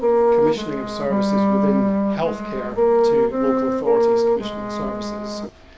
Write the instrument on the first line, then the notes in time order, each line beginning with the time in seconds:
bassoon
0.00 A#3
0.55 G#3
1.08 G3
2.23 G#3
2.75 A#3
3.30 C4
3.84 A#3
4.38 G#3